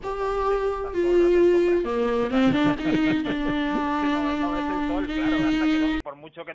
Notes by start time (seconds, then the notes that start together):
0.03 G4
0.93 F4
1.84 A#3
2.30 C4
2.52 D4
2.79 D#4
3.23 D4
5.08 D#4